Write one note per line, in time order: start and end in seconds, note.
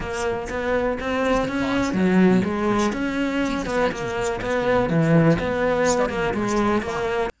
0.00 0.48 A#3
0.49 0.98 B3
1.00 1.48 C4
1.48 1.93 C#4
1.93 2.41 F#3
2.44 2.92 G#3
2.92 3.66 C#4
3.66 3.90 B3
3.91 4.40 A#3
4.41 4.89 B3
4.89 5.38 E3
5.39 6.09 B3
6.09 6.33 A#3
6.33 6.82 G#3
6.82 7.30 A#3